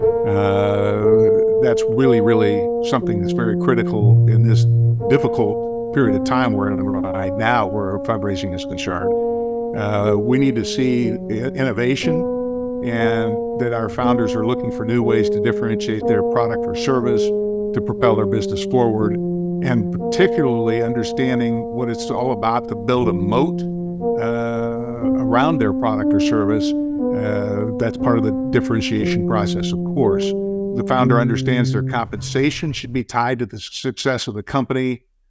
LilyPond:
\new Staff \with { instrumentName = "tuba" } { \time 4/4 \tempo 4 = 60 ais4 a4 ais4 f4 | ais,4 ais4 c'4 cis'4~ | cis'4 ais4 gis4 fis4 | b4 ais4 b4 gis4 |
ais4 gis4 g4 f4 | ais2. f4 | ais4 c'4 d'4 b4 | c'4 f4 g4 c4 | }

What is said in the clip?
Uh, that's really, really something that's very critical in this difficult period of time we're in right now, where fundraising is concerned. Uh, we need to see innovation and that our founders are looking for new ways to differentiate their product or service to propel their business forward, and particularly understanding what it's all about to build a moat uh, around their product or service. Uh, that's part of the differentiation process, of course. The founder understands their compensation should be tied to the success of the company.